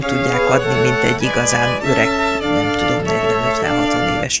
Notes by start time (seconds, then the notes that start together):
0.00 C#4 G#4 C#5 F5
0.31 B3
0.58 A3 A4 F#5
1.20 G#3 B4 D5 G#5
1.80 C#4 A4 E5 A5
2.39 D4 D5 F5
3.05 A3 C#5 E5
3.63 D4 D5 F5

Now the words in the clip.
tudják adni, mint egy igazán öreg, nem tudom, 40-50-60 éves